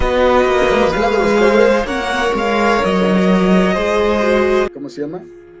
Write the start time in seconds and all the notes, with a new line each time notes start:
0.00 B3 F#4 B4 D#5
0.45 A#3
0.92 G#3 G#4 F5
1.40 C5
1.84 A#3 A#4 C#5 F#5
2.34 G#3 F5
2.84 F#3 D#5
3.73 G#3 G#4 C5
4.22 F#4